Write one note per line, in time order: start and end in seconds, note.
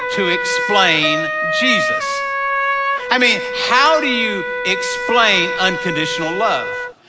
0.00 0.98 B4
1.01 2.00 D#5
2.00 2.98 C#5
2.99 6.92 B4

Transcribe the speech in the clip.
to explain Jesus. I mean, how do you explain unconditional love?